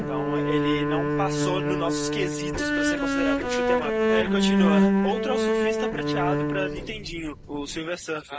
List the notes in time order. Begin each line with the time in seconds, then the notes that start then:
0.00 D3
2.57 D4
2.97 C#4
3.41 B3
3.82 A3
4.25 G3
5.09 A3
5.92 D3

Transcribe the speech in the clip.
Então ele não passou nos nossos quesitos pra ser considerado um shoot 'em up. Aí ele continua. Outro é o surfista prateado pra Nintendinho, o Silver Surfer.